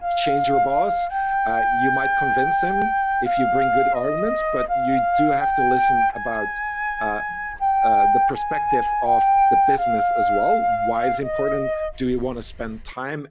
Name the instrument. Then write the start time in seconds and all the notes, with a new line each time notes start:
flute
0.00 F5
1.08 G5
3.25 F5
3.94 D#5
4.68 F5
5.39 G5
6.12 G#5
7.59 G5
8.33 G#5
9.05 G5
9.77 F5
11.21 D#5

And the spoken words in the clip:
change your boss. Uh, you might convince him if you bring good arguments, but you do have to listen about uh, uh the perspective of the business as well. Why is important? Do you want to spend time